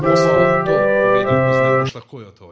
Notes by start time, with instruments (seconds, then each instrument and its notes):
0.00 tuba E3, trombone G4, horn C5, trumpet E5
0.35 tuba F3
0.64 tuba G3, horn B4, trumpet D5
1.23 horn C5, trumpet E5
1.29 tuba C3